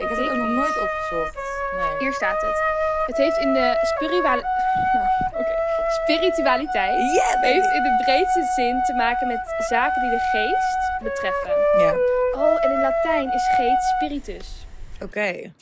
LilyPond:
\new Staff \with { instrumentName = "flute" } { \time 4/4 \tempo 4 = 136 dis''2. cis''4~ | cis''4 dis''2 e''4~ | e''4 cis''4 fis''2 | e''2. fis''4~ |
fis''1~ | fis''4. e''8 fis''2~ | fis''4 cis''4 d''4 b'4 | e''2 fis''2 | }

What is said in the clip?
Ik heb het ook nog nooit opgezocht. Nee. Hier staat het. Het heeft in de spirituali- nou, oké. spiritualiteit Yeah, heeft in de breedste zin te maken met zaken die de geest betreffen. Ja, Oh, en in Latijn is geest spiritus. oké.